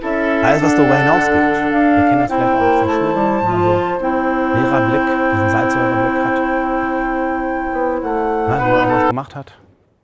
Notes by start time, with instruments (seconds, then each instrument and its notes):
0.00 bassoon C#4, clarinet E4, oboe A4, flute E5
0.58 bassoon D4, clarinet D4, flute F#5
1.15 bassoon D3
1.70 bassoon D4, flute F5
2.28 bassoon C4, clarinet E4, oboe C5, flute G5
2.58 bassoon A#3
2.86 bassoon A3, flute A5
3.14 bassoon G3
3.43 bassoon F3, clarinet F4
3.99 bassoon C4, clarinet E4, flute G5
7.72 bassoon B3
8.01 bassoon A3, flute F#5
8.57 bassoon B3, clarinet D#4, oboe B4
8.88 oboe A4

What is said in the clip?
Alles, was darüber hinausgeht. Wir kennen das vielleicht auch aus der Schule noch, wenn man so Lehrerblick, diesen Salzsäureblick hat. Na, wenn man irgendwas gemacht hat,